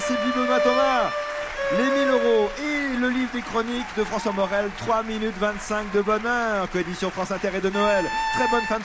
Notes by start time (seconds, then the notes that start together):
0.00 D5
1.55 C#5
2.59 F#5
7.72 A5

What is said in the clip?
Sylvie Benoît Thomas. Les 1000 euros et le livre des chroniques de François Morel, 3 minutes 25 de bonheur, coédition France Inter et de Noël. Très bonne fin de